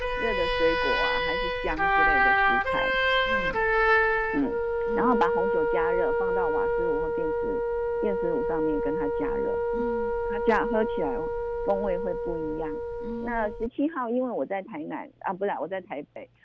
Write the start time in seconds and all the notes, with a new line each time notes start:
0.00 B4
1.77 G4
2.65 C5
3.53 A4
4.42 A#4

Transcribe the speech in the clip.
热的水果啊，还是姜之类的食材。嗯嗯，然后把红酒加热，放到瓦斯炉或电磁电磁炉上面，跟它加热。嗯，它这样喝起来风味会不一样。嗯，那十七号，因为我在台南啊，不是我在台北，